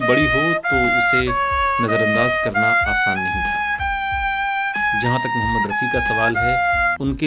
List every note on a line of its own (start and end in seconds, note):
0.00 0.63 D#5
0.63 1.26 F5
1.26 1.87 C#5
1.87 2.50 D#5
2.53 2.85 F5
2.85 3.16 F#5
3.16 3.79 G#5
3.79 4.73 G5
4.73 5.04 G#5
5.04 5.67 A#5
5.69 6.32 G#5
6.34 6.96 F5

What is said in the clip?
बड़ी हो तो उसे नज़रअंदाज करना आसान नहीं था। जहाँ तक मोहम्मद रफ़ी का सवाल है, उनके